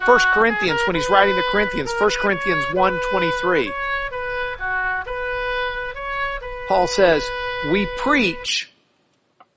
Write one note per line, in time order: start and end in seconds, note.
0.00 0.44 F#4
0.48 0.67 G#4
0.67 0.90 A#4
0.92 1.84 B4
1.85 2.07 A#4
2.07 2.29 B4
2.30 2.75 C#5
2.76 3.65 B4
3.65 4.11 C#5
4.11 4.57 B4
4.59 5.04 F#4
5.06 5.94 B4
5.94 6.40 C#5
6.41 8.46 B4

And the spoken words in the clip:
1 Corinthians, when he's writing the Corinthians, 1 Corinthians 1, 23, Paul says, we preach